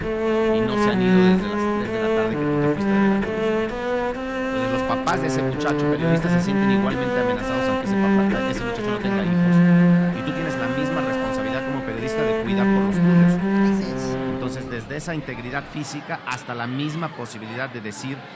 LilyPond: \new Staff \with { instrumentName = "cello" } { \time 4/4 \tempo 4 = 130 a4. gis8 fis4 gis4 | a4 d4 g4 a4 | b4 c'2 c4 | d4 e8 f8 g4 b4 |
c'4 g4 c'8 ais8 gis8 g8 | f2 c'2~ | c'2 a4 g4 | f4 g4 c2 | }